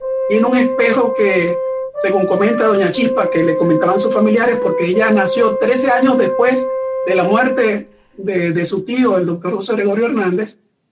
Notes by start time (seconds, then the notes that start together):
0.00 C5
1.94 D5
2.93 C5
4.41 B4
4.91 C5